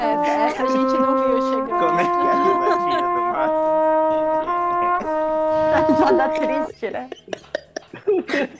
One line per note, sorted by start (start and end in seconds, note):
0.00 0.56 D4
0.58 1.69 C4
1.69 3.36 F4
3.36 4.46 D#4
4.46 5.02 F4
5.02 6.68 D#4